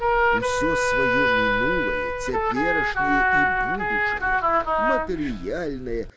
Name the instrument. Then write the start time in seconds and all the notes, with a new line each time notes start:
oboe
0.00 A#4
0.41 B4
2.32 A4
2.54 G#4
2.94 F#4
3.78 G#4
4.20 F#4
4.41 E4
4.65 D#4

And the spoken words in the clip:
усё сваё мінулае, цяперашняе і будучае, матэрыяльнае,